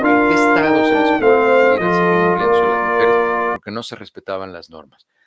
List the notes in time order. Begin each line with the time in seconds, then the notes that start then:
0.00 D4 F4 A#4 F5
0.59 D#4 G5
0.92 D4
1.19 A3 C4 C5 F5
1.77 F3 F4 A4 D#5
2.39 A#3 A#4 D5